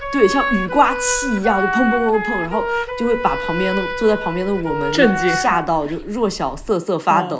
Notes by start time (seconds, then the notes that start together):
0.00 C#5
0.69 B4
1.43 F#4
2.12 G#4
2.50 A#4
2.87 B4
4.64 A#4
4.99 F#4